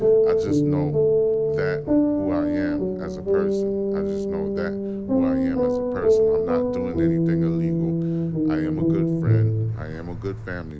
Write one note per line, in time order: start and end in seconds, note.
0.00 0.46 A3
0.47 0.92 D3
0.92 1.84 A3
1.87 2.79 D4
2.79 3.25 F#3
3.25 5.08 G3
5.08 5.54 C4
5.55 6.01 B3
6.02 6.47 A3
6.47 6.93 B3
6.94 8.32 E3
8.32 8.78 D#3
8.78 9.25 E3
9.25 9.71 A2